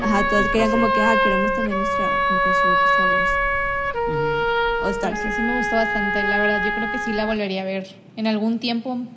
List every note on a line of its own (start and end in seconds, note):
0.00 0.57 C#5
0.57 1.69 C5
1.69 3.94 C#5
3.94 5.07 A#4
5.10 7.36 G#4